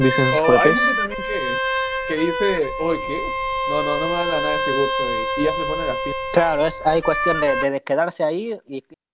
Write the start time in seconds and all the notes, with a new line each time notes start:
0.00 C5
0.43 D5
1.09 C5
2.16 B4
2.62 C5
7.02 D5
7.46 C5